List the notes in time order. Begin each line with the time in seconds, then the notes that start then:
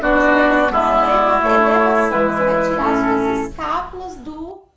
0.00 B3 D4 F#4 D5
0.67 G#3 B3 E4 E5
1.04 D5
1.39 A3 C#5
2.10 E3 G#3 B4
2.79 A2 C#4 A4